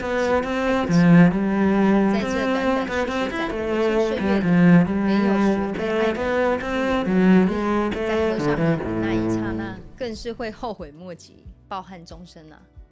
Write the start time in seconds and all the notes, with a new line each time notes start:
0.00 B3
0.43 C4
0.88 F3
1.31 G3
2.20 C4
2.88 B3
3.08 C4
3.30 E4
3.50 A3
4.19 G3
4.42 F3
4.85 G3
5.77 A3
6.15 B3
6.61 C4
7.05 F#3
7.47 G#3
7.94 A3
8.38 D3
8.57 E3
8.83 A2